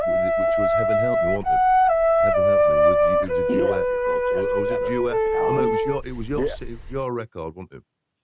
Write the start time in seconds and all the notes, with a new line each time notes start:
0.00 E5
1.43 F#5
1.88 E5
2.33 D5
3.27 B4
5.09 A4